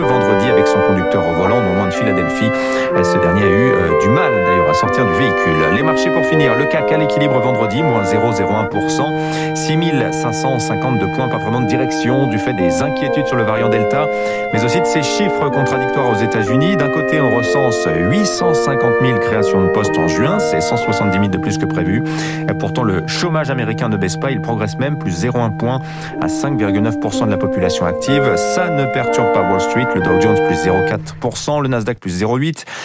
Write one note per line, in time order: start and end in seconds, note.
0.00 0.46 G3
0.00 1.44 D4
0.00 0.47 B4
0.00 0.98 G5
0.47 0.97 A3
0.47 0.96 C5
0.98 1.94 B3
0.98 2.40 D5
0.98 1.94 F#5
1.46 2.91 G4
1.94 2.89 C4
1.94 2.91 E5
2.40 3.36 C5
2.89 3.37 F3
2.89 3.41 A4
2.89 3.89 D5
3.37 3.86 G3
3.37 4.34 G4
3.37 3.85 B4
3.86 4.82 A3
3.86 4.85 C5
3.86 4.84 C5
4.34 5.79 F4
4.83 5.79 B3
4.83 6.76 G4
4.83 5.80 D5
5.79 6.27 C4
5.79 7.73 D#4
5.79 6.77 D#5
6.30 6.76 A#3
6.76 7.73 G#3
6.76 7.73 C5
6.76 8.71 F5
7.73 8.69 A#3
7.73 8.70 D4
7.73 12.58 A#4
8.70 11.58 D#3
8.70 14.50 D#4
8.70 13.53 G5
11.58 12.07 D#4
12.08 12.56 D4
12.58 13.06 C4
12.58 14.50 C5
13.06 13.54 A#3
13.53 14.51 G#3
13.53 15.47 F5
14.50 15.48 A#3
14.50 16.45 D4
14.50 14.99 A#4
14.99 15.48 G#4
15.48 16.45 B3
15.48 17.42 G4
15.48 16.46 G5
16.45 18.38 C4
16.45 17.42 C4
16.45 18.36 D#5
17.42 18.39 A3
17.42 19.35 F4
18.36 19.83 A#3
18.36 19.35 A#3
18.36 19.33 D5
19.35 19.83 G3
19.35 20.32 G4
19.35 20.30 D#5
19.84 20.33 D#3
19.84 20.81 D#4
20.30 21.27 A#3
20.30 27.10 A#4
20.30 21.25 F5
20.82 21.29 D4
21.25 26.11 D#3
21.25 29.03 D#4
21.25 28.02 G5
26.15 26.60 D#4
26.60 27.09 D4
27.10 27.59 C4
27.10 29.04 C5
27.59 28.05 A#3
28.05 29.01 G#3
28.05 29.99 F5
29.01 29.98 A#3
29.01 30.00 D4
29.01 30.97 A#4
29.99 30.98 D#3
29.99 30.97 A#3
29.99 30.96 G5